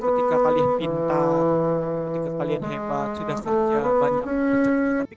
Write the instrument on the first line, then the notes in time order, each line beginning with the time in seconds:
bassoon
0.00 B3
0.79 E3
2.60 G#3
3.45 A3
3.81 B3
4.24 C#4